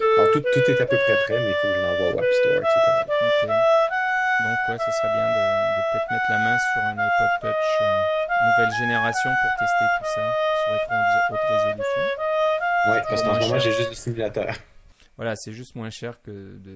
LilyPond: \new Staff \with { instrumentName = "clarinet" } { \time 4/4 \tempo 4 = 138 a'4 b'4 cis''4 d''4~ | d''4 b'4 e''4 d''4 | e''4 fis''2 e''4~ | e''2 fis''2 |
f''4 dis''2 f''4 | gis''4 fis''4 f''4 dis''4~ | dis''4 f''4 dis''4 cis''4 | dis''4 f''4 dis''4 cis''4 | }